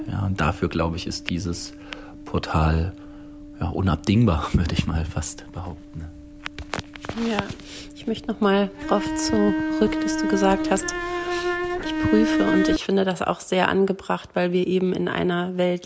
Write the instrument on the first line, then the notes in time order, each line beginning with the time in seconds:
cello
0.00 D4
8.82 D#4
10.80 F4
11.83 D#4